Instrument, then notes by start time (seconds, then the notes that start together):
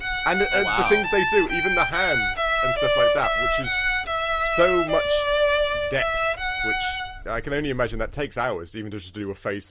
violin
0.00 F#5
0.84 G5
1.04 A5
1.49 G5
1.93 F#5
2.36 E5
2.76 D5
3.23 E5
3.63 F#5
4.06 E5
4.88 D5
5.98 E5
6.36 F#5